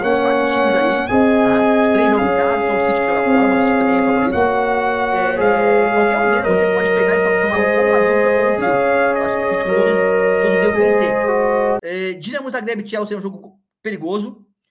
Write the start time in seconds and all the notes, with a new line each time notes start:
0.00 A#3 C#4 C#5 F#5
1.07 C4 G#4 D#5 G#5
2.16 C#4 C#5 F5
3.25 C4
4.31 A#3 F#4 F#5
5.36 G#3 G#4 F5
6.43 F#3 A#4 D#5
7.51 G#3 G#4 C5
8.57 C#4 C#5 F5
9.15 D#5
9.65 F#3 A#4
10.73 G#3 G#4 C5
11.27 F#4